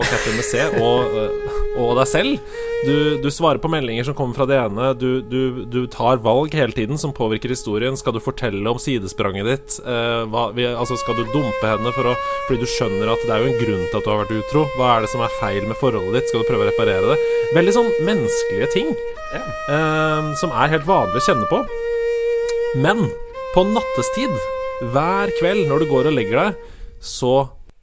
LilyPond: \new Staff \with { instrumentName = "viola" } { \time 4/4 \tempo 4 = 72 gis'2. ais'4 | gis'1~ | gis'1~ | gis'4 cis''8 c''8 cis''4 ais'4~ |
ais'4 c''2 ais'4~ | ais'2. dis''4~ | dis''4 d''4 ais'2 | c''2 ais'2 | }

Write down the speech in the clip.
og Catherine McC, og, eh, og deg selv. Du, du, svarer på meldinger som kommer fra det ene. Du, du, du, tar valg hele tiden som påvirker historien. Skal du fortelle om sidespranget ditt? Eh, hva, altså Skal du dumpe henne for å, fordi du skjønner at det er jo en grunn til at du har vært utro? Hva er det som er feil med forholdet ditt? Skal du prøve å reparere det? Veldig sånn menneskelige ting ja. uh, som er helt vanlig å kjenne på. Men på nattestid, hver kveld når du går og legger deg, så